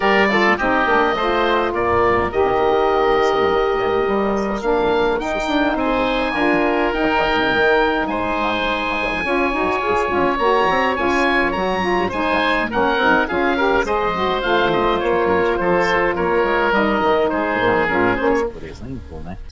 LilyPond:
<<
  \new Staff \with { instrumentName = "oboe" } { \time 4/4 \tempo 4 = 104 d''4 dis''2 d''4 | dis''1 | f''4 g''4 gis''2 | g''2 gis''2~ |
gis''2 ais''4 gis''4 | ais''4 gis''4 fis''4 f''4 | dis''4 f''8 dis''8 cis''4 c''4 | cis''4 dis''4 c''4 ais'8 c''16 cis''16 | }
  \new Staff \with { instrumentName = "oboe" } { \time 4/4 ais'8 a'8 g'4 c''4 ais'4~ | ais'1~ | ais'2 c''4 ais'4~ | ais'2 c''2 |
cis''1~ | cis''4 c''4 ais'4 gis'8 ais'8 | c''2~ c''8 ais'8 a'4 | ais'2 gis'2 | }
  \new Staff \with { instrumentName = "saxophone" } { \time 4/4 g'8 f'8 dis'8 d'8 f'2 | g'1 | d'4 dis'2 f'4 | dis'1 |
f'8 fis'8 gis'8 f'8 fis'4 f'4 | fis'8 f'8 dis'4 cis'8 dis'8 f'8 g'8 | gis'8 fis'8 f'2.~ | f'4 dis'2 f'8 cis'8 | }
  \new Staff \with { instrumentName = "bassoon" } { \time 4/4 g4 c'8 ais8 a4 ais4 | dis2. g4 | ais4 dis'8 d'8 c'4 d'4 | dis'4 dis4 gis2 |
cis'8 dis'8 f'8 cis'8 ais8 c'8 cis'4 | fis4 gis4 ais8 c'8 cis'4 | gis4 a4 ais4 f4 | ais8 gis8 g8 dis8 gis8 ais8 cis'8 ais8 | }
>>